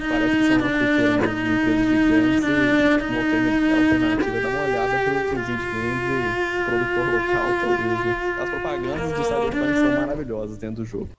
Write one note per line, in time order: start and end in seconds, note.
0.00 0.59 D#4
0.60 1.19 D4
1.24 2.42 D#4
2.42 2.99 D4
2.99 4.18 D#4
4.21 5.35 G4
5.35 8.92 F4
8.96 9.52 A#3
9.52 10.12 D4